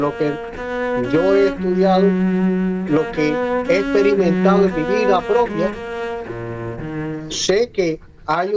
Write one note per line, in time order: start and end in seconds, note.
0.00 0.52 A#3
0.56 1.04 B3
1.04 1.56 C#4
1.57 2.87 F#3
2.88 3.14 A#3
3.15 3.65 B3
3.65 4.16 C#4
4.16 4.68 F#3
4.70 5.19 B3
5.19 5.45 A#3
5.48 5.73 G#3
5.73 6.25 A#3
6.27 6.78 A#2
6.78 7.30 D#3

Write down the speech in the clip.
lo que yo he estudiado, lo que he experimentado en mi vida propia, sé que hay